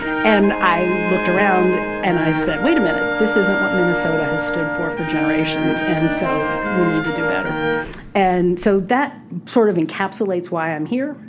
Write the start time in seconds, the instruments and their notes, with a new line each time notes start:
0.00 horn D#4, cello D#4, trumpet A#4, oboe G5
0.41 cello G#3, trumpet C5, oboe G#5
2.06 cello D#3, trumpet A#4, oboe G5
2.47 cello A#3, horn D4, oboe F5
4.96 cello D#4, horn D#4, oboe G5
5.39 cello D#3
5.77 cello D#4
6.00 cello D4
6.21 cello C4, trumpet C5
6.40 cello A#3
6.63 cello G#3, oboe F5
7.05 cello A#3, horn D4, trumpet A#4
7.43 cello D#3, horn A#3, oboe G5